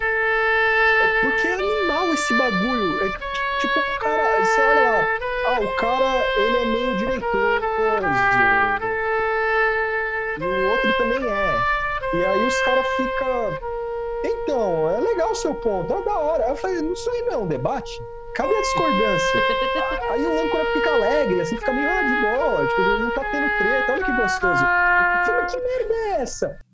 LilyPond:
\new Staff \with { instrumentName = "oboe" } { \time 4/4 \tempo 4 = 75 a'2 d''2 | cis''4 a'4. b'8 c''4~ | c''4 ais'8 a'8 g'4 a'4~ | a'4 c''4 d''4 c''4~ |
c''4 ais'2.~ | ais'2. c''4~ | c''4 ais'2 gis'4 | ais'4 gis'4 fis'8 f'4. | }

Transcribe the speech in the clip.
É porque é animal esse bagulho. É tipo, o cara, você olha lá, ah, o cara, ele é meio direitoso. E o outro também é. E aí os caras ficam. Então, é legal o seu ponto, é da hora. Eu falei, isso aí não é um debate? Cadê a discordância? aí o âncora fica alegre, assim, fica meio, ah, de boa, tipo, não tá tendo treta, olha que gostoso. Eu falei, mas que merda é essa?